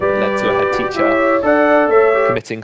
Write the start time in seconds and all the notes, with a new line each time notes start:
0.00 G3 G4 B4 D5
0.47 G4
0.72 F#4
0.94 E4 C#5 E5
1.41 D4 A4 D5 F#5
1.88 A3 C#5 E5
2.13 G4